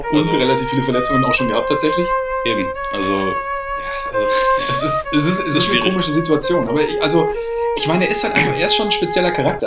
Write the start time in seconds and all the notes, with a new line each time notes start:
0.02 A#4
0.91 D#5
1.37 C5
2.74 C#5
4.12 C5
4.58 C#5
4.79 D#5
5.04 C#5
6.42 C5
6.66 A#4
6.87 G#4
7.34 A#4
7.79 G#4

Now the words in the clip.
Und also, relativ viele Verletzungen auch schon gehabt tatsächlich. Eben, also ja, also es ist, es ist, es ist, eine komische Situation. Aber ich, also ich meine, er ist halt einfach, er ist schon ein spezieller Charakter.